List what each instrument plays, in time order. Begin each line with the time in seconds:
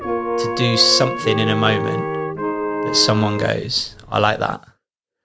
0.00 tuba A#3, saxophone F4, horn A#4, trumpet C#5
0.59 horn C5
1.19 tuba D#3, saxophone G4, horn A#4
2.34 tuba G#3, saxophone D#4, horn G#4, trumpet C5